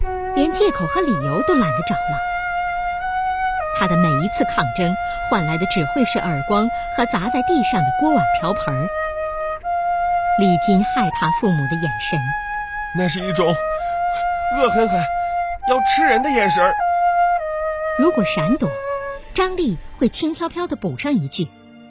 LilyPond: \new Staff \with { instrumentName = "flute" } { \time 4/4 \tempo 4 = 100 fis'4 cis''4 dis''4 f''4~ | f''4 fis''4 dis''4 f''4~ | f''1 | fis''4. f''8 dis''2 |
f''2 fis''8 ais''8 gis''4~ | gis''2 dis''4 f''4~ | f''2 g''4 gis''4 | f''4 dis''2 cis''4 | }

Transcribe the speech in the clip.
连借口和理由都懒得找了。他的每一次抗争换来的只会是耳光和砸在地上的锅碗瓢盆儿。”李金害怕父母的眼神，那是一种恶狠狠、要吃人的眼神儿。如果闪躲，张丽会轻飘飘的补上一句。